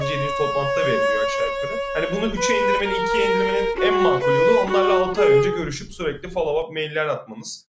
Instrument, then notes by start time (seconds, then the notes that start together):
violin
0.00 C#5
2.36 B4
2.83 A#4
3.77 F#4
4.21 B4
4.68 F#4
5.15 G#4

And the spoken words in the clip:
7. toplantıda veriliyor aşağı yukarı. Hani bunu 3'e indirmenin 2'ye indirmenin en makul yolu onlarla 6 ay önce görüşüp sürekli follow-up mailler atmanız.